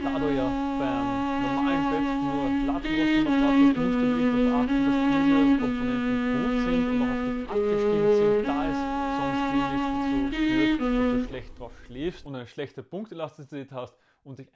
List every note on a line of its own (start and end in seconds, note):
0.00 2.81 C#4
2.84 3.26 D#4
3.26 3.72 C#4
3.75 4.67 B3
4.67 5.58 C#4
5.58 7.46 B3
7.50 8.43 G#3
8.43 10.31 C#4
10.32 10.79 D#4
10.79 11.25 B3